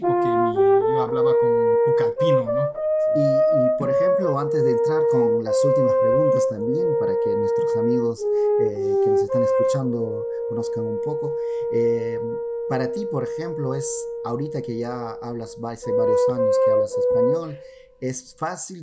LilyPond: \new Staff \with { instrumentName = "horn" } { \time 4/4 \tempo 4 = 110 f'4 g'8 a'8 ais'2 | c''8 d''8 dis''2 cis''8. c''16 | ais'2 c''2 | ais'2. gis'4 |
g'4 c''4 ais'2~ | ais'1~ | ais'1~ | ais'4 b'4 c''4 b'4 | }